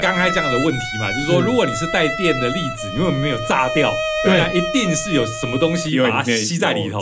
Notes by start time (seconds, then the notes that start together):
0.01 E5
0.69 F#5
1.39 E5
2.76 D#5